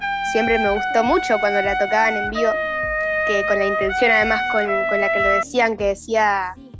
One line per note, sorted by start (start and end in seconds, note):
0.00 0.75 G5
0.75 2.31 F#5
2.34 3.89 D#5
3.89 4.66 F#5
4.67 5.43 E5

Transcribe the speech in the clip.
siempre me gustó mucho cuando la tocaban en vivo, que con la intención además con, con la que lo decían, que decía